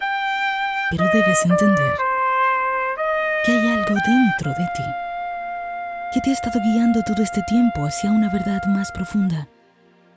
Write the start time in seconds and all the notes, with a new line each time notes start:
0.00 G5
0.97 D#5
1.49 D5
1.98 C5
2.96 D#5
3.95 G5
4.42 F5